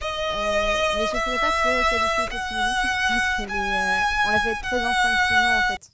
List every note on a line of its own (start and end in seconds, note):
0.01 1.14 D#5
1.14 2.29 E5
2.31 3.46 F#5
3.48 4.63 G#5
4.63 5.77 F#5